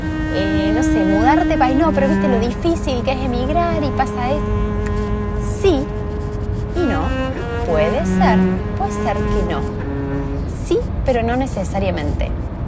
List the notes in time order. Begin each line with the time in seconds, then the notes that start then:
0.00 D#4
1.83 G3
2.47 G#3
6.76 C#4
7.02 C4
7.37 A#3
7.67 G#3
7.98 F#3
8.57 G#3
9.83 C#3